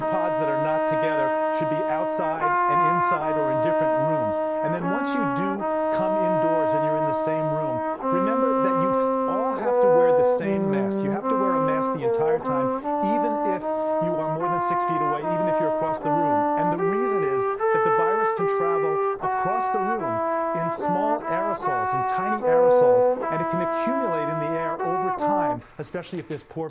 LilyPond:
\new Staff \with { instrumentName = "trombone" } { \time 4/4 \tempo 4 = 75 dis'2. f'4 | dis'2 cis'4 dis'4~ | dis'2 c'2 | b4 g4 c'4 ais8 c'8 |
d'4 dis'4 f'4 dis'4 | d'4 g'4 a'4 g'4 | fis'4 e'4 d'8 e'8 fis'4 | b4 e'2 fis'8 d'8 | }